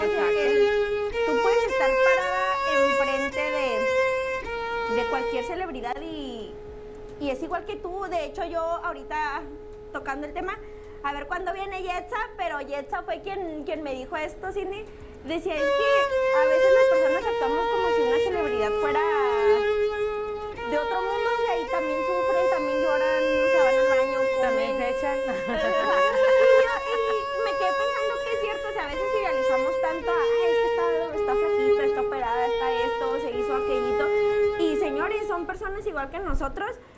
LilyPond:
\new Staff \with { instrumentName = "violin" } { \time 4/4 \tempo 4 = 54 gis'4 ais'8 c''8 cis''4 c''4 | ais'4 gis'2.~ | gis'1~ | gis'2 cis''8 c''4 ais'8~ |
ais'8 gis'2 ais'4 c''8~ | c''2. cis''8 c''8 | cis''2 c''4 ais'4 | gis'4 ais'4 gis'2 | }